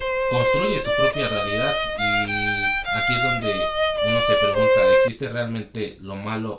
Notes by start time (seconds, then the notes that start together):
0.00 C5
0.84 D5
1.13 D#5
1.98 F5
2.27 G5
2.84 F5
3.41 D#5
3.97 D5
4.53 C5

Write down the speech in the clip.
construye su propia realidad y aquí es donde uno se pregunta, ¿existe realmente lo malo